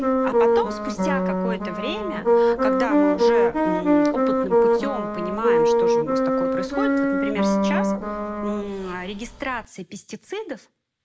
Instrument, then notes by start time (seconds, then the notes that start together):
bassoon
0.00 C4
0.31 A#3
0.63 G#3
0.97 F#3
1.58 G#3
2.23 A#3
2.57 C4
2.88 D4
3.17 A#3
3.54 D#4
3.83 D4
4.14 C4
4.49 A#3
4.79 G#3
5.41 A#3
6.05 C4
6.70 C#4
7.35 G3
8.00 G#3